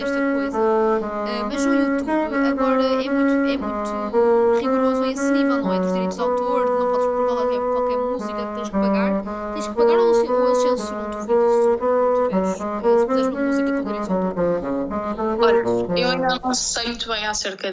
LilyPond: \new Staff \with { instrumentName = "bassoon" } { \time 4/4 \tempo 4 = 117 cis'4 a4 gis4 cis'4 | dis'8 cis'8 c'4 cis'4 gis4 | ais4 c'4 cis'4 fis4 | b1 |
gis4 g4 gis4 ais4 | b4 gis4 ais4 b4 | fis8 gis8 ais8 c'8 cis'4 gis8 fis8 | f8 cis8 gis8 a8 ais8 ais,8 f4 | }